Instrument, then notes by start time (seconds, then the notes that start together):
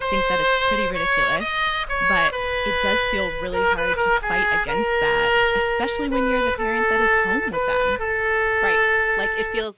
oboe
0.00 C5
0.94 C#5
1.39 D#5
1.88 C#5
2.31 B4
3.52 A#4
3.77 B4
3.96 A#4
4.22 G#4
4.67 A#4
6.11 B4
6.58 A4
7.52 B4
7.99 A4